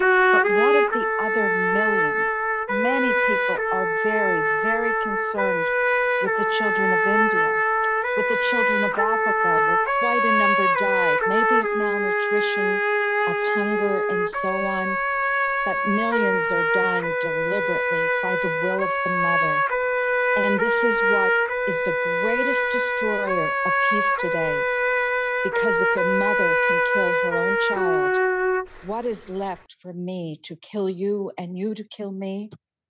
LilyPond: \new Staff \with { instrumentName = "trumpet" } { \time 4/4 \tempo 4 = 67 fis'8 gis'8 a'2 b'4 | a'2 b'4 a'4~ | a'4 b'4 a'4 cis''4 | b'8 a'8 gis'2. |
cis''2 ais'4 b'4~ | b'4 cis''4 b'4 ais'4 | b'2 cis''4 b'4~ | b'8 ais'8 b'4. ais'8 fis'4 | }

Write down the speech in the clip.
But what of the other millions? Many people are very, very concerned with the children of India with the children of Africa, where quite a number died, maybe of malnutrition, of hunger, and so on. But millions are dying deliberately by the will of the mother. And this is what is the greatest destroyer of peace today. Because if a mother can kill her own child, what is left for me to kill you and you to kill me?